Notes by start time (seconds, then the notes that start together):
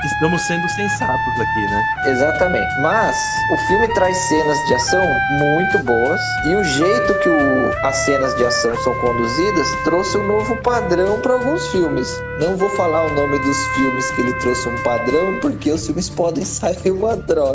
0.00 G#5
0.99 A5
1.96 F#5
2.91 A5
3.88 A#5
4.86 G5
5.85 F#5
6.80 D5
7.76 E5
8.22 D5
8.74 C5
10.66 B4
12.59 C5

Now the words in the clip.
Estamos sendo sensatos aqui, né? Exatamente. Mas o filme traz cenas de ação muito boas e o jeito que o- as cenas de ação são conduzidas trouxe um novo padrão para alguns filmes. Não vou falar o nome dos filmes que ele trouxe um padrão porque os filmes podem sair uma droga.